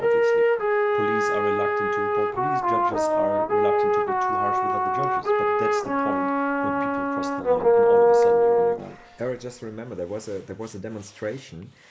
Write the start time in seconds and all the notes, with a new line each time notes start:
0.00 A#4
0.59 G#4
2.35 F#4
2.63 F4
2.93 D#4
3.49 G#4
4.07 F#4
5.25 G#4
5.84 C#4
7.43 B3
7.62 A#3